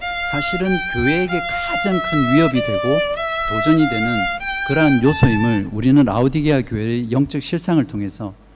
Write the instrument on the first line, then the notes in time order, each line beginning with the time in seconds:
violin
0.00 F5
0.64 G5
1.28 F5
1.90 E5
2.54 D5
3.15 E5
3.78 F5
4.39 G5
5.03 A5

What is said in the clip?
사실은 교회에게 가장 큰 위협이 되고 도전이 되는 그러한 요소임을 우리는 라우디게아 교회의 영적 실상을 통해서